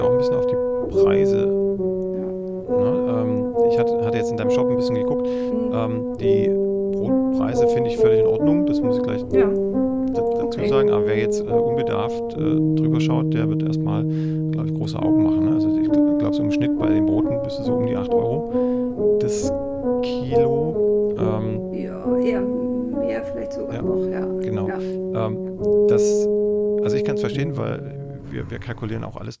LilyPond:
\new Staff \with { instrumentName = "tuba" } { \time 4/4 \tempo 4 = 68 b4 g4 fis4 b4 | ais4 b2 g4 | c'8 ais8 a8 d'8 b8 g8 c'8 ais8 | gis4 ais4 dis2~ |
dis4 dis'4 d'4 dis'8 cis'8 | b8 ais8 b8 gis8 cis'8 b8 ais8 gis8 | fis4 b4 cis'4 fis4~ | fis4 gis2 cis4 | }